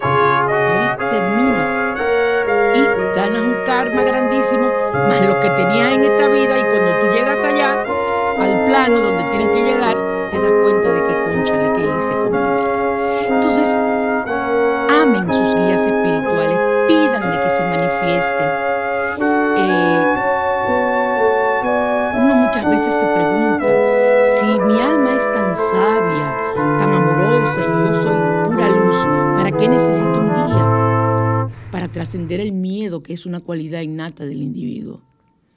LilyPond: <<
  \new Staff \with { instrumentName = "trumpet" } { \time 4/4 \tempo 4 = 61 cis''8 dis''8 f''4 fis''8 f''8 dis''4~ | dis''4 f''4 dis''2 | f''2 dis''2~ | dis''8 f''2 fis''4 gis''8~ |
gis''4. f''2 fis''8 | gis''8 a''4. gis''4 fis''4 | e''4 d''4 c''4 b'4~ | b'4 a'4 gis'4 a'4 | }
  \new Staff \with { instrumentName = "horn" } { \time 4/4 gis'4 cis''2. | c''4 cis''4 c''2 | ais'8 a'8 ais'4. gis'4.~ | gis'2~ gis'8 ais'4 gis'8~ |
gis'8 c''4 cis''2 a'8 | b'8 cis''4. d''8 e''8 a'4 | b'2 a'2 | gis'4 a'8 f'8 e'2 | }
  \new Staff \with { instrumentName = "trombone" } { \time 4/4 f'8 fis'8 gis'4 ais'2 | gis'2.~ gis'8 fis'8 | f'8 dis'8 cis'4. c'8 cis'8 dis'8 | c'8 cis'4 dis'4 cis'4 dis'8~ |
dis'8 gis'2. fis'8~ | fis'2~ fis'8 e'8 d'4 | b4 e'2 f'4 | e'8 d'8 c'4 b8 c'16 d'16 c'4 | }
  \new Staff \with { instrumentName = "tuba" } { \time 4/4 cis4 cis'8 c'8 ais8 gis8 fis4 | gis4 cis4 gis2 | cis'8 c'8 ais8 gis8 fis8 gis8 ais8 c'8 | gis8 cis'4 c'4 ais4 c'8~ |
c'8 gis4 cis'2 d'8~ | d'8 cis'8 b8 a8 b8 cis'8 d'4 | gis2 a4 d4 | e4 f8 d8 e4 a,4 | }
>>